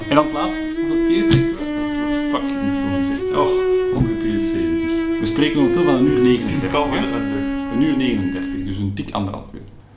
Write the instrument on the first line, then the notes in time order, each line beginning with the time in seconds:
viola
0.00 D#4
0.75 E4
1.59 D4
2.39 C#4
3.18 F#4
4.01 E4
5.58 F4
5.96 F#4
6.39 C#4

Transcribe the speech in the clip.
En dan het laatste, hoeveel keer denken we dat het woord fuck in de film gezegd wordt? Och, 173. We spreken over een film van een uur 39. cover hè? the under. Een uur 39, dus een dik anderhalf uur.